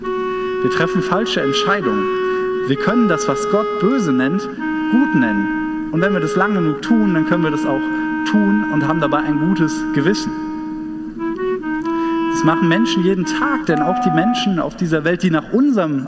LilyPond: \new Staff \with { instrumentName = "clarinet" } { \time 4/4 \tempo 4 = 132 fis'2. gis'4 | fis'2 gis'2~ | gis'2 dis'2~ | dis'4 gis'2 dis'4~ |
dis'1~ | dis'1~ | dis'8 e'8 fis'8 dis'8 e'2~ | e'4 dis'4 b2 | }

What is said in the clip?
Wir treffen falsche Entscheidungen wir können das, was Gott böse nennt, gut nennen. Und wenn wir das lang genug tun, dann können wir das auch tun und haben dabei ein gutes Gewissen. Das machen Menschen jeden Tag, denn auch die Menschen auf dieser Welt, die nach unserem